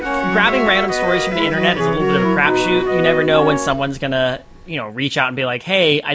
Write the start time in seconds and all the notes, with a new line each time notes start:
0.00 A#3 C#4 C#5 F#5
0.23 F#3
0.44 G#3 F#4 E5
0.69 A#3
0.88 B3 B4 D#5
1.08 A#3
1.31 G#3 E4 E5
1.52 F#3 F#4 D#5
1.75 E3 G#4 C#5
1.96 F#3 F#4 A#4
2.18 E4
2.41 B2 D#4 F#4 B4
2.85 B3 D#5
3.29 A#3 C#4 C#5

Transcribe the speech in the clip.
grabbing random stories from the internet is a little bit of a crapshoot. You never know when someone's gonna, you know, reach out and be like, "Hey, I